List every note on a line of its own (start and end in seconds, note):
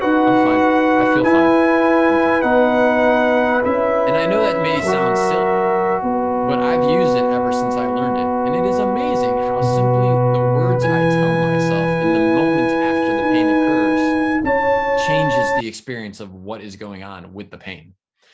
0.00 1.23 D#4
0.00 1.20 F#4
0.00 4.81 B4
0.00 1.21 F#5
1.23 2.42 E4
1.23 2.43 E4
1.23 2.41 G#5
2.41 3.63 B3
2.41 3.62 D#4
2.41 3.61 F#5
3.63 4.82 C#4
3.63 4.83 E4
3.63 6.01 E5
4.82 6.02 F#3
4.82 10.80 F#4
4.82 6.02 A#4
6.01 9.60 B3
6.01 14.42 B4
6.01 10.81 D#5
9.60 10.80 B2
10.80 12.00 E3
10.80 15.61 E4
10.80 14.41 G#5
12.00 13.20 E4
13.21 14.41 D#4
14.43 15.61 C#4
14.43 15.61 C#5
14.43 15.61 A5